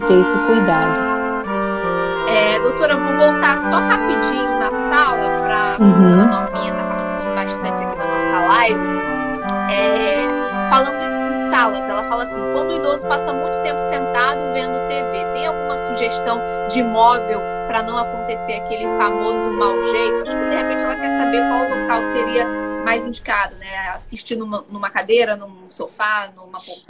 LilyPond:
<<
  \new Staff \with { instrumentName = "flute" } { \time 4/4 \tempo 4 = 83 ais'4 c''4 d''4 c''4 | d''4 b'4 g'8 a'8 g'4 | c''2 b'4 c''4 | d''2. e''4~ |
e''2 f''2~ | f''1~ | f''2. cis''4 | dis''4 f''4 c''2 | }
  \new Staff \with { instrumentName = "oboe" } { \time 4/4 f'2 ais'2 | a'4 g'4. fis'8 g'8 fis'8 | e'4 d'2 g'4 | a'4 g'2.~ |
g'4 c''2.~ | c''1~ | c''2. ais'4 | gis'1 | }
  \new Staff \with { instrumentName = "clarinet" } { \time 4/4 d'4 c'4 g'2 | d'2~ d'8 c'8 b4 | c'8 b8 a4 g8 b8 e'4 | d'8 c'8 b8 c'8 d'8 b8 c'4~ |
c'4 g'4 a'2~ | a'1~ | a'2 f'2 | dis'4 cis'4 dis'2 | }
  \new Staff \with { instrumentName = "bassoon" } { \time 4/4 ais4 a4 g8 f8 e4 | fis4 g8 a8 b4 e4 | a8 g8 fis4 g8 fis8 e4 | fis8 d8 g8 a8 b8 g8 c'4~ |
c'4 c4 f2~ | f1~ | f2 a4 ais4 | c'4 cis'4 gis2 | }
>>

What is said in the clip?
ter esse cuidado. É, doutora, eu vou voltar só rapidinho na sala para uhum. a Norminha está participando bastante aqui da nossa live. É, falando em, em, salas, ela fala assim: quando o idoso passa muito tempo sentado vendo TV, tem alguma sugestão de móvel para não acontecer aquele famoso mau jeito? Acho que de repente ela quer saber qual local seria mais indicado, né? Assistir numa, numa cadeira, num sofá, numa poltrona.